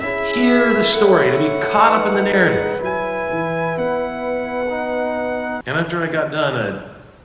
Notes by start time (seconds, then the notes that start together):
0.00 C#4 E4 G#4 E5
0.48 B3
0.91 A3 C#5 F#5
1.86 D#4 B4
2.32 G#3
2.78 F#3 E4 G#5
3.29 E3
3.77 B3 F#5
4.69 D#4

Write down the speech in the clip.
hear the story, to be caught up in the narrative. And after I got done, a